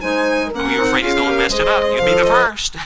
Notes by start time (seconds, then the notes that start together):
0.00 G#3 D#4 C5 G#5
0.46 A#4
0.53 A#3 C#4 F#5
0.76 C4 D#4
0.99 C#4 F4 G#4 F5
1.24 G4 A#4
1.48 G#3 G#4 C5 D#5
1.96 F3 A4 F5
2.22 D#5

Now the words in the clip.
oh, you're afraid he's going to mess it up. You'd be the first.